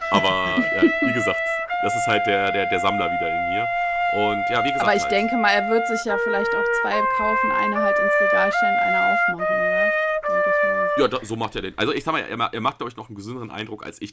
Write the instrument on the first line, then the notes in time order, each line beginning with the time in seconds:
trumpet
0.00 E5
1.69 F5
6.08 A#4
6.91 C5
7.74 D5
8.52 F5
9.38 D#5
10.23 D5